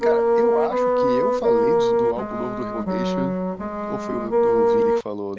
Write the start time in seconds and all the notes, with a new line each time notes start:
0.00 A#3
0.69 B3
1.42 A#3
2.16 G#3
2.85 F#3
3.58 G#3
4.30 A#3